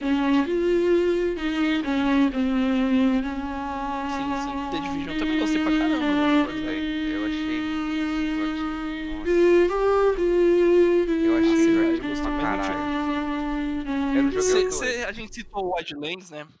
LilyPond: \new Staff \with { instrumentName = "viola" } { \time 4/4 \tempo 4 = 130 cis'4 f'2 dis'4 | cis'4 c'2 cis'4~ | cis'2. dis'4~ | dis'4 d'4 dis'2~ |
dis'1 | f'4 g'4 f'2 | e'2 d'2~ | d'2 cis'4 fis'4 | }